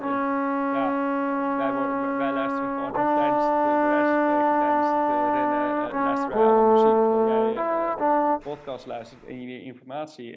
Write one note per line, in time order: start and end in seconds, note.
0.00 2.94 C#4
2.95 5.89 D4
5.89 6.31 C#4
6.34 7.55 A3
7.55 7.97 E4
7.98 8.40 D4